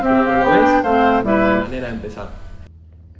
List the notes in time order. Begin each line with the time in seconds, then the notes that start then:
0.00 C4 G4 E5
0.25 F5
0.42 B3 D4 G5
0.82 A3 C4 C5 F5
1.23 G3 E4 B4 E5